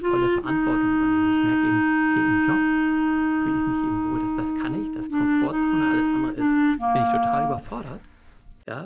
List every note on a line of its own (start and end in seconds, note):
0.00 0.42 F4
0.43 5.09 D#4
5.09 5.49 D4
5.49 6.32 D#4
6.37 6.78 D4
6.78 7.61 A#3